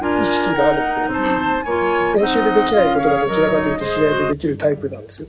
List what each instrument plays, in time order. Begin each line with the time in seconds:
0.00 bassoon D4, clarinet F4, oboe A#4, flute G#5
0.54 clarinet D#4, bassoon D#4, flute F#5
1.07 bassoon C4, oboe C5, flute A5
1.63 bassoon A#3, clarinet F4, oboe C#5, flute G#5
2.16 bassoon C4, clarinet D#4, oboe D#5, flute F#5
2.72 bassoon C#4, clarinet F4, flute F5
2.98 clarinet G#4, oboe C#5
3.27 bassoon F#3, clarinet A#4, flute D#5
3.51 clarinet D#4
3.79 bassoon G#3, clarinet G#4, oboe C5
4.08 clarinet F#4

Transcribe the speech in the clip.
意識があるんでうん。練習でできないことがどちらかというと試合でできるタイプなんですよ。